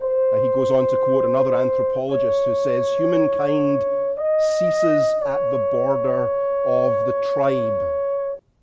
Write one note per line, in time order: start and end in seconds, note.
0.00 2.08 C5
2.08 4.17 C#5
4.17 5.21 D#5
5.21 8.37 C#5